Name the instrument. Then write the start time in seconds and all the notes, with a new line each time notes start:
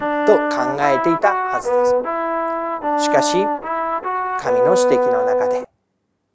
trombone
0.00 D4
0.81 E4
1.22 F#4
1.63 B3
2.04 E4
2.81 D4
3.62 E4
4.03 F#4
4.44 B3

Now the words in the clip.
と考えていたはずです。しかし、神の指摘の中で、